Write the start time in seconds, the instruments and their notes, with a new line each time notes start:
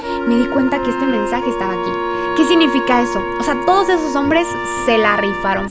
0.00 bassoon C#4, clarinet F4, oboe A#4, flute A#5
0.71 bassoon C4, oboe C5
1.39 bassoon A#3, oboe C#5
4.32 oboe D5